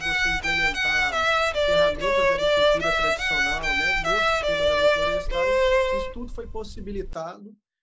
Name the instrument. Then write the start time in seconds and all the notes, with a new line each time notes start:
violin
0.00 F#5
0.43 G5
0.74 F#5
1.12 E5
1.53 D5
2.00 C#5
2.38 D5
2.80 E5
3.18 F#5
3.62 G5
4.03 E5
4.43 D5
5.31 C5